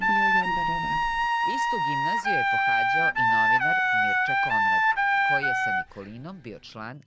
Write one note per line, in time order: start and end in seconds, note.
0.00 0.43 A5
0.43 2.23 A#5
2.24 3.14 G5
3.15 3.60 A5
3.60 4.27 F#5
4.27 4.50 G5
4.50 4.95 A5
4.96 5.41 G5
5.41 5.86 F#5